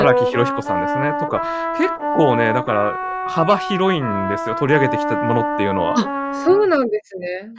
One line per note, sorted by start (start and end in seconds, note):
0.00 0.32 B3
0.32 0.65 C#4
0.65 1.31 D4
1.35 2.00 E4
2.00 2.66 D4
2.66 3.99 F#4
3.99 4.66 E4
4.67 6.01 D4
6.02 6.66 C#4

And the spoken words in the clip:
荒木博彦さんですね。とか、結構ね、だから、幅広いんですよ。取り上げてきたものっていうのは。あ、そうなんですね。